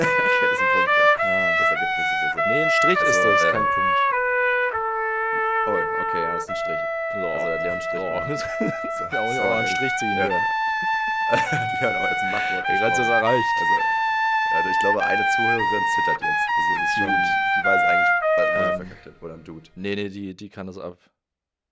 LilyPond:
\new Staff \with { instrumentName = "trumpet" } { \time 4/4 \tempo 4 = 102 b'4 c''8 d''8 e''4 fis''4 | e''4 d''4 cis''4 b'4 | a'2. e''4~ | e''2.~ e''8 fis''8~ |
fis''4 g''8 a''2 fis''8~ | fis''4. g''4 ais''4 a''8~ | a''4. g''4 ais''4 gis''8 | ais''8 gis''8 g''4 f''4 dis''4 | }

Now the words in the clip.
okay, das ist ein Punkt, ja. ja. Das ergibt nicht so viel Sinn. Nee, ein Strich also, ist das, äh, kein Punkt. Oh, okay, ja, das ist ein Strich. So. Also hat Leon Strich. So. ja, auch, auch einen Strich ziehen ja. hier. Leon auch jetzt ein Machtwort. Die Grenze ist erreicht. Also, ja, ich glaube, eine Zuhörerin zittert jetzt. Also das ist schon, die weiß eigentlich, was ähm, sie verkackt hat. Oder ein Dude. Nee, nee, die, die kann das ab.